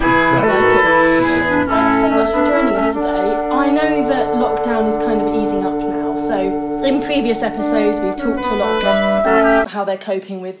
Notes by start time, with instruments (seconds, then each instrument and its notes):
0.00 bassoon E3, clarinet E4, oboe G#4, flute B4
0.41 clarinet F#4, oboe A4
0.60 bassoon D#3
0.82 bassoon E3, clarinet E4
1.22 bassoon E2, oboe G#4
1.48 clarinet D4
1.65 bassoon A2, clarinet C#4, oboe E4, flute A4
2.08 bassoon A3, oboe A4, flute E5
2.32 bassoon B3, clarinet D4
2.52 bassoon C#4, clarinet E4
2.72 bassoon A3, clarinet C#4
2.92 clarinet D4, bassoon D4, flute F#5
3.77 bassoon D3
7.56 bassoon D4
8.17 bassoon C#4
8.36 bassoon B3, oboe B4
8.61 bassoon A3
8.81 bassoon G3, flute E5
9.23 bassoon A3, clarinet C#4, oboe A4
9.43 oboe G4